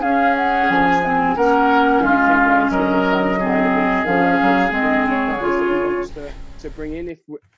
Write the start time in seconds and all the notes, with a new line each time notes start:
0.00 C#4 G#4 F5
0.35 F#5
0.69 F3 G#5
1.03 C4
1.36 A#3 C#4 A#4 F#5
2.02 G#3 F4 F5
2.69 F#3 A#4 D#5
3.39 C4 G#4
4.05 F3 C#4 F5
4.41 F#3
4.69 G#3 C4 D#5
5.08 C#5
5.38 C#3 F4